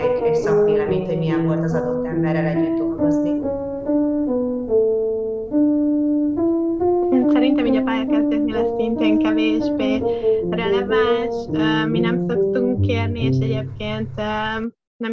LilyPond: \new Staff \with { instrumentName = "tuba" } { \time 4/4 \tempo 4 = 141 b8 ais8 gis4 fis4 e4 | b4 e4 e'4 d'4 | cis'4 d'4 b4 a4~ | a4 d'2 e'4 |
f'4 d'4 c'4 d'4 | ais4 dis'4. d'8 c'8 ais8 | a8 f8 g8 a8 ais4 dis4 | f4 g4 g,4 c4 | }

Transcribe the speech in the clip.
egy, egy szakvéleményt, hogy milyen volt az adott emberrel együtt dolgozni. Szerintem így a pályakezdésnél ez szintén kevésbé releváns. Mi nem szoktunk kérni, és egyébként nem